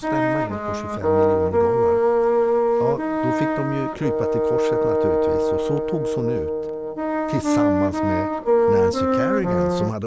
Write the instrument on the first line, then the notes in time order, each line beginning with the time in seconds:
bassoon
0.02 D#4
0.49 G#3
1.01 D#3
1.51 A#3
2.96 D#4
3.99 D#3
6.95 D#4
7.42 D4
7.91 D#4
8.44 A#3
8.92 C4
9.42 F3